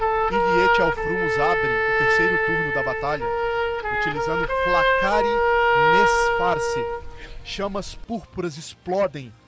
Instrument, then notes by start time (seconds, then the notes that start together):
oboe
0.00 A4
0.31 A#4
0.96 A4
3.19 A#4
3.83 G#4
4.14 A#4
4.48 C5
5.11 A#4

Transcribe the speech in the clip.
Iliete Alfrumos abre o terceiro turno da batalha, utilizando Flacari Nesfarse. Chamas púrpuras explodem